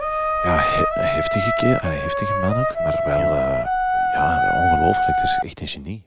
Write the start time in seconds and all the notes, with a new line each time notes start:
0.00 D#5
0.90 E5
1.82 C#5
2.48 D#5
2.74 E5
3.64 F#5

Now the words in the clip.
Ja, he- heftige, keer, heftige man ook, maar wel... Ja. Ja, ongelooflijk. Het is echt een genie.